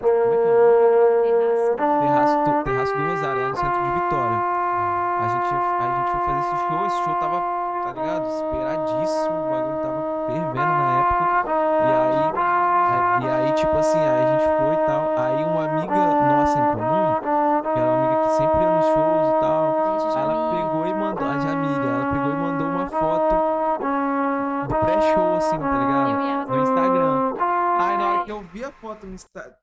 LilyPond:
\new Staff \with { instrumentName = "trombone" } { \time 4/4 \tempo 4 = 68 ais2 d'4 g'4 | f'1~ | f'4 dis'2. | f'4 dis'4 f'4 dis'4~ |
dis'2 d'4 dis'8 d'8 | dis'1 | cis'2 dis'4 cis'4 | dis'4 cis'4 c'4 f'4 | }